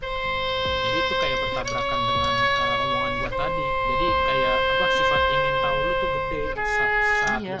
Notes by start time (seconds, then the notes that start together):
0.01 C5
1.64 C#5
3.30 C5
6.55 G#4